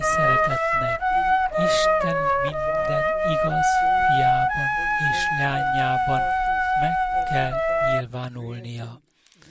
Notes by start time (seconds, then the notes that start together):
0.00 D#5
0.48 E5
0.99 F#5
1.50 D#5
2.00 C#5
2.50 D#5
3.49 F#5
4.48 G#5
5.50 F#5
7.50 E5